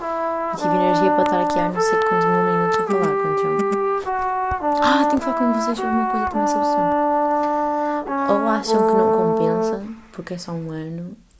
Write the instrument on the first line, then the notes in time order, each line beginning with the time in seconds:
trombone
0.00 E4
0.58 D4
1.75 A4
2.87 G4
4.05 F#4
4.60 D4
5.18 E4
5.76 F#4
6.33 D4
8.07 C#4
8.65 A3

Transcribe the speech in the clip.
E tive energia para estar aqui há não sei quantos mil minutos a falar, quantos são. Ah, tenho que falar com vocês sobre uma coisa também sobre sono. Ou acham que não compensa, porque é só um ano,